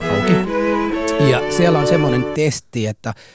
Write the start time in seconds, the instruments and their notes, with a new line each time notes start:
0.00 cello E3, viola B3, violin G#4 E5
0.21 cello F#3, violin A4
0.44 cello G#3, viola E4, violin B4
0.92 cello A3, violin A4 C#5
1.36 cello D3, viola F#4, violin D5